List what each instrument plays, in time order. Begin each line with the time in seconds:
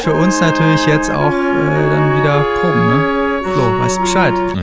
0.00 bassoon G#3, clarinet D#4, oboe C5, flute G#5
1.17 bassoon C#4, clarinet F4, oboe C#5
1.71 bassoon D#4, clarinet F#4
2.29 bassoon F4, clarinet G#4
2.84 bassoon C#4
3.40 bassoon F#3, clarinet F#4, flute A#5
3.97 clarinet F4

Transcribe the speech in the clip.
für uns natürlich jetzt auch äh, dann wieder Proben, ne? Flo, weißt du Bescheid? Ja,